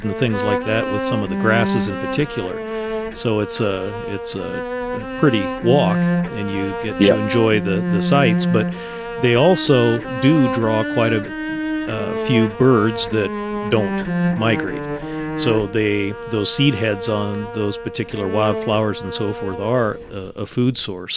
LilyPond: \new Staff \with { instrumentName = "cello" } { \time 4/4 \tempo 4 = 96 a8 b8 c'4 g4 c'8 ais8 | a4 ais2 b4 | c'4 f4 ais4 c'4 | f2 ais4 dis'8 d'8 |
c'4 d'4 dis'4 a4 | ais4 gis4 g8 f8 dis8 d8 | dis4 ais2.~ | ais4 a4 ais2 | }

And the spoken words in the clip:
and the things like that with some of the grasses in particular. So it's a it's a, a pretty walk and you get yep. to enjoy the the sights, but they also do draw quite a, few birds that don't migrate. So they those seed heads on those particular wildflowers and so forth are a, a food source.